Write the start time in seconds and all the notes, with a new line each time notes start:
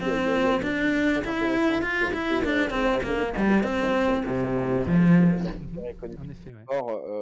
0.00 C4
0.62 D4
1.24 E4
1.82 F4
2.13 E4
2.44 D4
2.69 C4
3.02 A#3
3.37 G3
3.63 C4
4.25 C3
4.86 F3